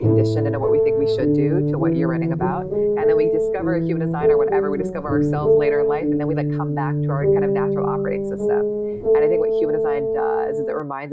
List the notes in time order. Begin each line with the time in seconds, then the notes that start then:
0.01 A2
0.61 A3
1.19 D3
1.78 E3
2.40 F#3
2.70 G#3
3.00 A3
3.59 E3
4.21 A3
4.49 G3
4.76 F#3
5.08 D3
5.42 A3
5.99 D3
7.22 G3
8.38 G#3
9.03 A3